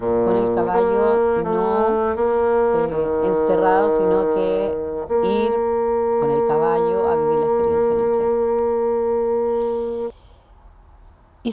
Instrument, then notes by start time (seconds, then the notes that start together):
bassoon
0.00 A#2
0.72 A#3
1.43 A3
2.16 A#3
2.90 D#3
5.08 A#3